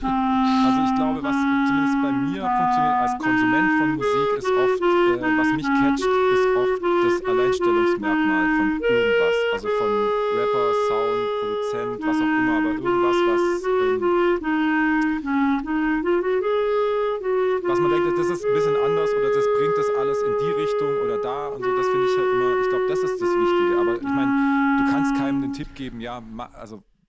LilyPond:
\new Staff \with { instrumentName = "clarinet" } { \time 4/4 \tempo 4 = 75 c'4. cis'4. b4 | dis'4 gis'8 fis'8 f'8 dis'8 cis'8 fis'8~ | fis'8 f'8 fis'8 f'8 dis'4 ais'4 | gis'2. dis'4 |
f'4 fis'8 f'8 dis'4 cis'8 dis'8 | f'16 fis'16 gis'4 fis'8 f'4 gis'4~ | gis'2. fis'4~ | fis'4 f'4 cis'2 | }